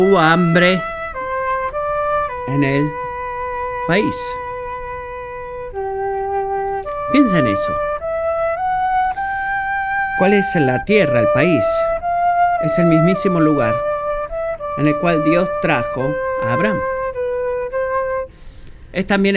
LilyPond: \new Staff \with { instrumentName = "flute" } { \time 4/4 \tempo 4 = 105 e''2 c''4 d''4 | b'1~ | b'2 g'2 | d''2 e''4 fis''4 |
g''2. d''4 | e''4 f''4 e''4 d''4~ | d''4 e''8 d''2~ d''8 | c''2 b'4 c''4 | }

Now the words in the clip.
hubo hambre en el país. Piensa en eso. ¿Cuál es la tierra, el país? Es el mismísimo lugar en el cual Dios trajo a Abraham. Es también